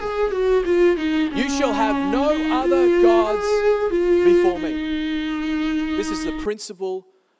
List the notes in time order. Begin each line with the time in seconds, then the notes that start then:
0.00 G#4
0.31 F#4
0.65 F4
0.97 D#4
1.31 C#4
2.29 D#4
2.63 F4
3.26 G#4
3.90 F4
4.54 D#4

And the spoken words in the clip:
amen. You shall have no other gods before me. This is the principle